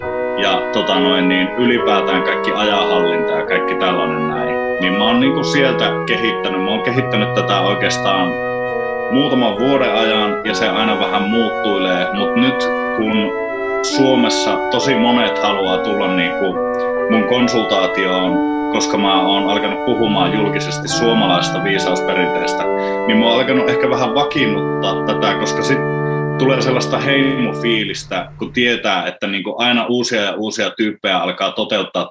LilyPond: <<
  \new Staff \with { instrumentName = "trumpet" } { \time 4/4 \tempo 4 = 69 b'2 cis''4 b'4 | cis''4 dis''4 cis''2 | dis''2. e''4 | fis''2 d''4 e''4 |
fis''4 e''4 fis''4 d''4 | e''4 fis''2. | g''4 fis''4 e''4. d''8~ | d''1 | }
  \new Staff \with { instrumentName = "horn" } { \time 4/4 fis'4 gis'4 ais'4 gis'4 | fis'4. b'4. ais'4 | b'1 | ais'4 cis''4 b'4 a'8 g'8 |
fis'4 b'4 cis''4 b'4 | a'1 | e''4 a'4 b'4 a'4 | fis'1 | }
  \new Staff \with { instrumentName = "trombone" } { \time 4/4 dis'2 e'4 dis'4 | cis'4 b8 fis'8 gis'4 fis'4~ | fis'2. gis'4 | cis'4 fis'2 e'4 |
d'2 cis'4 fis'8 g'8 | fis'8 e'8 d'2. | cis'4 d'2 cis'4 | a1 | }
  \new Staff \with { instrumentName = "tuba" } { \time 4/4 b4 gis4 g4 gis4 | ais4 b4 e4 fis4 | b,4 b4 ais4 gis4 | fis4 ais4 b4 cis'4 |
d'4 gis4 ais4 b4 | cis'4 d'2 d4 | e4 fis4 g4 a4 | d1 | }
>>